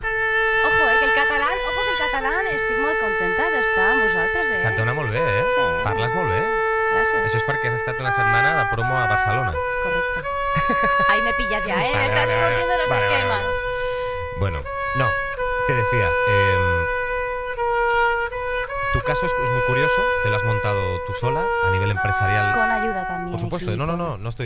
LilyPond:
\new Staff \with { instrumentName = "oboe" } { \time 4/4 \tempo 4 = 82 a'2 b'4 a'4~ | a'2. b'4 | a'2. g'4 | fis'4 b'4 cis''2 |
b'1 | cis''4 b'2. | ais'4 b'8 cis''8 b'2~ | b'4 ais'4 fis'2 | }